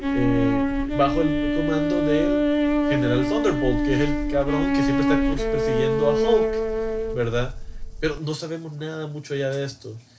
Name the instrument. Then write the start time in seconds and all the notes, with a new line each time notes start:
viola
0.00 C#4
0.88 D4
4.46 C#4
5.37 A3